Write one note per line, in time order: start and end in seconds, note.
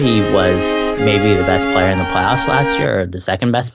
0.00 0.96 C4
0.00 0.95 D#4
0.00 1.91 G#4
0.00 0.96 D#5
0.96 2.85 C#4
0.96 1.89 C#4
0.96 1.92 F5
1.89 2.85 A#3
1.89 2.85 A#4
1.89 2.85 G5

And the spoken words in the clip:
He was maybe the best player in the playoffs last year, or the second best